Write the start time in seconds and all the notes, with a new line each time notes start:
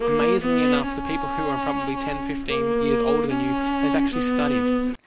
0.00 A#3
0.42 B3
0.83 C#4
2.48 A#3
3.29 C#4
4.11 B3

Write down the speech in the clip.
Amazingly enough, the people who are probably 10, 15 years older than you, they've actually studied.